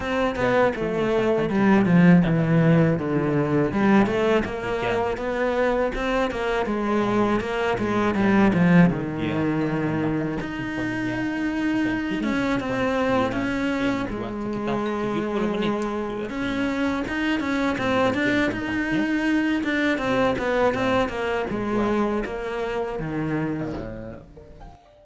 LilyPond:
\new Staff \with { instrumentName = "cello" } { \time 4/4 \tempo 4 = 81 c'8 b8 a4 g8 f8 e4 | d4 g8 a8 ais4 b4 | c'8 ais8 gis4 ais8 gis8 g8 f8 | dis2 dis'2~ |
dis'8 cis'8 c'4 cis'4 gis4~ | gis2 cis'4 dis'8 cis'8 | c'8 d'8 dis'4. d'8 c'8 b8 | c'8 ais8 gis4 ais4 dis4 | }